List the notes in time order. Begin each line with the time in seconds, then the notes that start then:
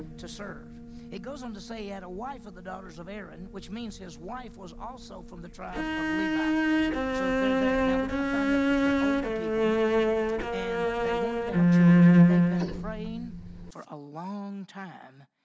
0.00 A#3
5.76 D#4
6.94 C4
8.09 C#4
9.23 A3
10.42 A#3
11.52 F3